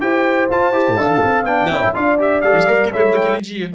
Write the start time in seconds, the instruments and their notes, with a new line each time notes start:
0.00 tuba E4, trombone G4, horn C5, trumpet G5
0.50 tuba F4, trombone F4, trumpet A5
0.71 tuba E4, trombone G4
0.96 tuba D4, trombone A4, horn F5
1.23 tuba C4
1.44 tuba B3, trombone D4, trumpet G5
1.70 tuba C#4, trombone E4, horn E5
1.94 tuba D4, trombone F4, horn D5, trumpet F5
2.18 trombone G4, trumpet E5
2.41 tuba G3, trombone A4, trumpet F5
2.67 trombone A#4
2.91 tuba A3, trombone E4, horn C#5, trumpet E5
3.15 trumpet G5